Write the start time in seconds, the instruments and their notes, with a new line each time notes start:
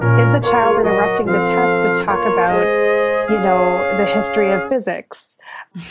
0.00 tuba A#2, trombone C#4, horn F4, trumpet A#4
0.42 tuba A#3, trombone F4, horn A#4, trumpet C#5
0.61 tuba G#3
0.82 tuba F#3, trombone F#4, trumpet D#5
1.24 tuba F3, trombone C4, horn A4, trumpet F5
2.07 tuba A#3, trombone F4, horn A#4, trumpet C#5
2.47 tuba G#3, trombone G#4, horn C5, trumpet D#5
3.27 tuba C#4, horn C#5, trumpet F5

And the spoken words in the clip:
Is the child interrupting the test to talk about, you know, the history of physics?